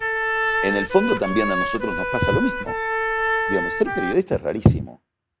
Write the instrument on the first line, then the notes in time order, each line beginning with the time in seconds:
oboe
0.00 A4
0.89 B4
1.22 C#5
1.79 B4
2.66 A4
3.85 G4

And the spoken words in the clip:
En el fondo también a nosotros nos pasa lo mismo. Digamos, ser periodista es rarísimo,